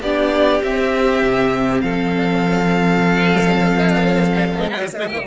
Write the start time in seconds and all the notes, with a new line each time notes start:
0.00 B3 D4 G4 D5
0.63 C4 E5
1.22 C3
1.80 F3 A4 F5